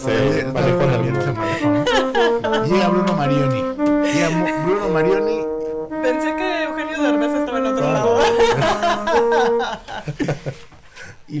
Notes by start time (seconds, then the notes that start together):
0.00 C3
0.55 F3
1.08 F4
1.34 E4
1.59 D4
1.90 C4
2.13 A#3
2.43 A3
2.67 G3
3.21 C4
3.76 D4
4.30 D#4
4.81 D#3
5.89 D#4
6.96 D4
7.50 C4
8.01 A#3
8.56 G#3
9.10 A#3